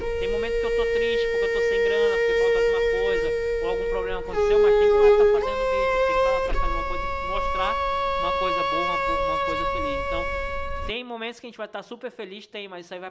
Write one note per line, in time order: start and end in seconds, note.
0.00 4.33 A#4
4.33 5.41 G#4
5.41 6.51 C5
6.54 10.90 C#5